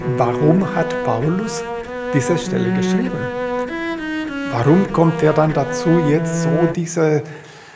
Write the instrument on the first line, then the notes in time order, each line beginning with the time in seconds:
cello
0.00 B2
0.60 B3
1.24 A#3
1.85 B3
2.44 F#3
3.07 B3
3.68 E4
3.98 D#4
4.27 C#4
4.60 B3
4.88 A#3
5.52 B3
6.13 E3